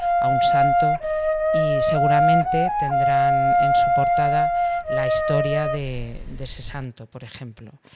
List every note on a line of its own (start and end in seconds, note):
0.00 0.97 F5
1.00 1.94 D#5
1.94 2.42 F5
2.43 2.67 F#5
2.67 2.89 G#5
2.89 4.83 F5
4.83 5.80 D#5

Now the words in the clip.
a un santo y seguramente tendrán en su portada la historia de, ese santo, por ejemplo.